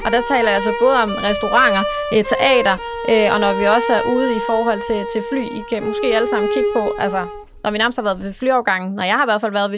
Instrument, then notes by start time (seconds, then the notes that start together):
violin
0.00 A#4
1.07 D5
2.23 C5
2.76 A#4
5.78 G#4